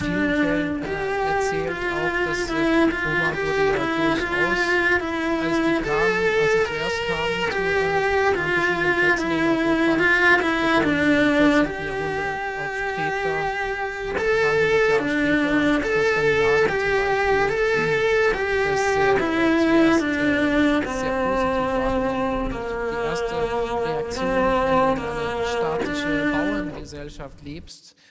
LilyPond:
\new Staff \with { instrumentName = "cello" } { \time 4/4 \tempo 4 = 72 d'4 g'4 f'4 e'8 f'8 | g'8 e'8 f'4 e'4 a'4 | ais'4 g'4 f'4 e'4 | f'8 e'8 d'4 g'2~ |
g'4 a'4 d'4 a'4 | g'4 a'4 g'4 e'4 | d'4 c'2 ais4~ | ais4 c'4 ais4 d'4 | }